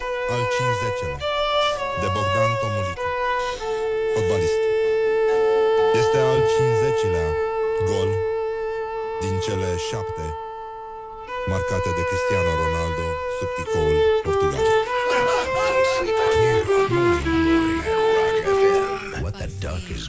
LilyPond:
\new Staff \with { instrumentName = "violin" } { \time 4/4 \tempo 4 = 101 b'2 d''4 cis''4~ | cis''4 b'4 a'2~ | a'1~ | a'1~ |
a'2. b'4~ | b'2. a'4 | g'8 a'8 b'4 c''4 a'4 | g'8 f'8 e'4 a'4 g'4 | }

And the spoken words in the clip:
al 50-lea de Bogdan Tomulică, fotbalist. Este al 50-lea gol din cele șapte marcate de Cristiano Ronaldo sub tricoul Portugalii. Don't sleep on you. Morning Glory at Rock FM. What the duck is